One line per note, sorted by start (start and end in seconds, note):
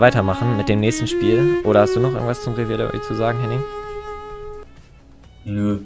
0.01 0.83 C#4
0.84 1.09 D#4
1.09 1.63 F4
1.64 2.18 F#4
2.19 4.63 G#4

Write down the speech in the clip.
weitermachen mit dem nächsten Spiel. Oder hast du noch irgendwas zum Revier zu sagen, Henning? Nö,